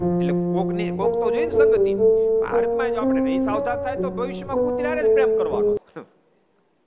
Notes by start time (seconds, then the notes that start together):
0.00 F3
1.01 A#3
1.52 A3
1.75 G3
1.97 A3
2.51 A#3
3.00 C4
3.51 C#4
3.96 F#3
4.52 B3
5.00 A3
5.51 G#3